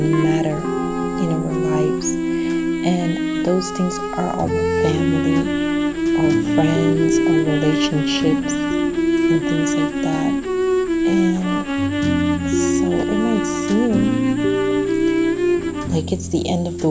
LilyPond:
\new Staff \with { instrumentName = "viola" } { \time 4/4 \tempo 4 = 121 e'4 gis'2 fis'4 | e'2 dis'4 gis'4~ | gis'4 a'4 cis'4 d'4 | e'4 d'4 e'4 d'4 |
cis'4 d'4 e'4 d'4 | cis'4 fis'4 e'4 d'8 cis'8 | d'4 cis'4 d'2 | c'4 d'4 e'4 f'8 e'16 d'16 | }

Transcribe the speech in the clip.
matter in our lives. And those things are our family, our friends, our relationships, and things like that. And so it might seem like it's the end of the